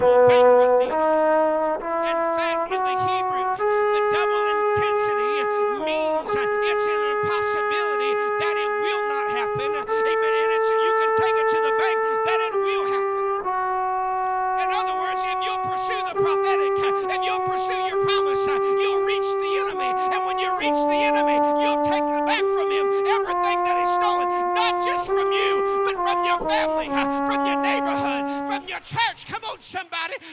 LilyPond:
\new Staff \with { instrumentName = "trombone" } { \time 4/4 \tempo 4 = 67 b4 dis'4 e'4 fis'4 | gis'2~ gis'8 dis'8 gis'4~ | gis'2. a'4~ | a'2 g'4 fis'4~ |
fis'2 g'4 fis'4 | g'2 fis'4 d'4~ | d'4 g'4 f'2 | g'4 f'8 dis'8 cis'2 | }